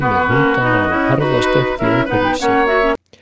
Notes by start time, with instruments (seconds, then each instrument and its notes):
0.00 clarinet B3, bassoon B3, oboe F#4, flute B4
0.27 bassoon A#3, clarinet C#4
0.59 bassoon B3, clarinet D#4, flute D#5
0.88 bassoon C#4, clarinet E4
1.17 bassoon D#4, clarinet F#4, oboe B4, flute B4
1.78 bassoon C#4, clarinet E4, oboe A#4, flute E5
2.05 bassoon B3, clarinet D#4, oboe B4, flute F#5
2.23 flute G5
2.39 bassoon A#3, clarinet C#4, oboe C#5, flute F#5
2.66 clarinet F#4, flute E5
2.81 clarinet C#4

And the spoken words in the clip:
með hundana og harðastökki umhverfið sig.